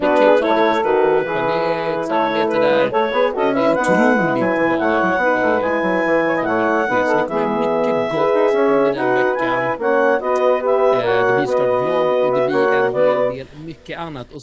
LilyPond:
<<
  \new Staff \with { instrumentName = "clarinet" } { \time 4/4 \tempo 4 = 144 b'4 cis''4 b'2~ | b'4 cis''4 b'4 cis''4 | dis''8 e''8 fis''4. gis''4 fis''8~ | fis''4. gis''2 fis''8~ |
fis''4. e''2~ e''8~ | e''4. fis''4 gis''4 fis''8~ | fis''8 dis''4 e''4 fis''4 dis''8~ | dis''4. e''8 fis''4 d''4 | }
  \new Staff \with { instrumentName = "saxophone" } { \time 4/4 fis'8 gis'8 a'2 gis'4~ | gis'4 a'4 b'4 a'8 b'8 | a'8 b'2. cis''8~ | cis''8 b'2~ b'8 cis''16 dis''16 cis''8~ |
cis''8 b'8 a'8 gis'2 b'8~ | b'8 cis''4 b'2 cis''8~ | cis''8 b'2 cis''4 b'8~ | b'2 cis''4 b'4 | }
  \new Staff \with { instrumentName = "horn" } { \time 4/4 d'4 e'4 fis'4 e'4~ | e'2. a'8 gis'8 | fis'8 e'8 dis'4 e'2~ | e'8 dis'4 e'2~ e'8~ |
e'8 dis'4 b2 gis'8~ | gis'4. fis'4 e'4 cis'8~ | cis'8 fis'4 g'4 fis'4.~ | fis'1 | }
  \new Staff \with { instrumentName = "bassoon" } { \time 4/4 b4 a4 dis4 e4~ | e4 a4. gis8 a8 b8 | cis'4 b8 a8 gis8 fis8 e8 a8 | fis8 b8 a8 gis8 fis8 e4 a8~ |
a8 b4 e2 e'8 | dis'8 cis'4 dis'4 e'4 ais8~ | ais8 b2 ais4 b8~ | b2 ais4 b4 | }
>>